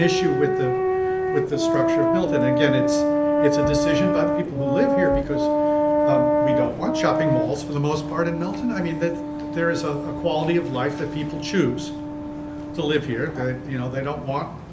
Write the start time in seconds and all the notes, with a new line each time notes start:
0.00 F#4
1.52 E4
2.23 D4
4.50 C#4
5.24 D4
6.75 D#4
7.50 D4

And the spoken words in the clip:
issue with the, with the structure of Milton. And Again, it's, it's a decision by the people who live here because um, we don't want shopping malls for the most part in Milton. I mean, that, there is a, a quality of life that people choose to live here. They, you know, they don't want,